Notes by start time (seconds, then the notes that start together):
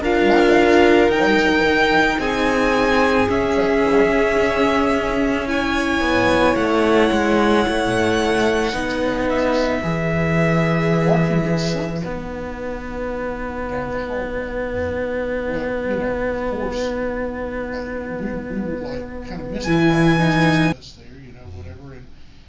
0.00 D4 F4 A#4 F5
1.07 D#4 G5
2.18 C4 G#4 G#5
3.27 C#4 E5
5.46 E4 C#5 G#5
6.00 B3
6.55 A3 F#5
7.11 G#3
7.67 A3
8.72 B3 D#4 B4
9.29 E5
9.82 E3 G#4
11.99 B3 D#4 F#5
19.64 E3 E4 G#5
20.18 D#4